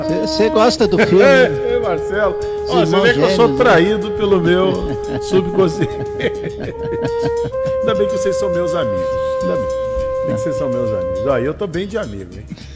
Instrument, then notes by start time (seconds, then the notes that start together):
horn
0.00 D#4
0.81 G#4
6.70 A#4
7.50 C5